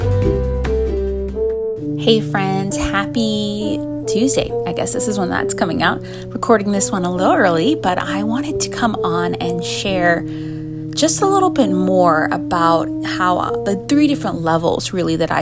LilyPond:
\new Staff \with { instrumentName = "tuba" } { \time 4/4 \tempo 4 = 134 b4. a8 g4 a4 | d2 d'4 cis'4 | d'4 a4 ais4 b4 | g4 fis2 b8 cis'8 |
d'4 a8 cis'8 d'4 g4 | a4 ais4 dis2~ | dis4 dis'4 d'2 | dis'2 ais4 dis4 | }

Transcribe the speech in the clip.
Hey, friends, happy Tuesday. I guess this is when that's coming out. Recording this one a little early, but I wanted to come on and share just a little bit more about how uh, the three different levels really that I